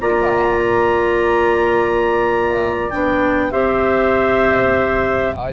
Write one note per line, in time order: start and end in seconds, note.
0.00 2.91 A#3
0.00 2.91 F4
0.00 3.52 D5
0.00 2.89 A#5
2.89 3.52 B3
2.89 3.51 D4
2.89 3.51 G5
3.51 5.35 C4
3.51 5.35 G4
3.51 5.36 C5
3.51 5.34 E5